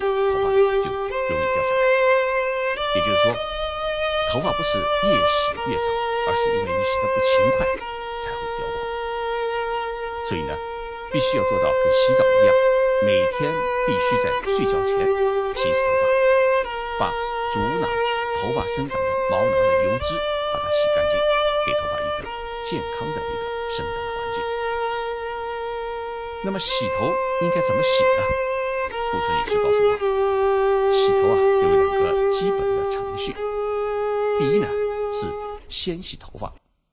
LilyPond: \new Staff \with { instrumentName = "violin" } { \time 4/4 \tempo 4 = 54 g'4 c''4. d''8 dis''4 | d''4 ais'4 c''4 ais'4~ | ais'2 c''2 | b'4 g'4 c''4 ais'4~ |
ais'4 c''4 d''2 | ais'1 | c''2 ais'8 gis'8 g'4~ | g'2 gis'2 | }